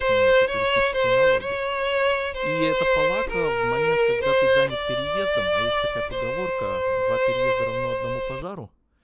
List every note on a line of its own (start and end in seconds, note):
0.00 0.47 C5
0.47 0.93 C#5
0.93 1.40 C5
1.40 2.34 C#5
2.34 3.27 C5
3.29 4.21 A#4
4.21 4.68 C5
4.69 6.10 D5
6.10 8.42 C5